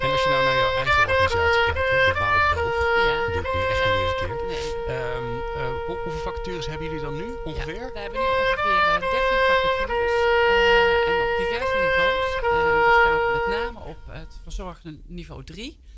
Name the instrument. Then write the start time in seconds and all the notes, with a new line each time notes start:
oboe
0.00 C5
0.85 D5
1.07 C5
1.30 A#4
1.75 C5
2.14 D5
2.56 A#4
3.44 C5
4.28 A#4
8.14 C5
8.56 D5
9.01 C5
9.88 A#4
11.60 C5
12.42 A#4